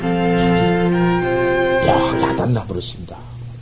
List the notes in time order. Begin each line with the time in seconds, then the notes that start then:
0.00 F3 C4 A4 F5
0.59 F4
0.91 A#4 G5
1.21 C3 C5
1.80 E4
2.10 A#4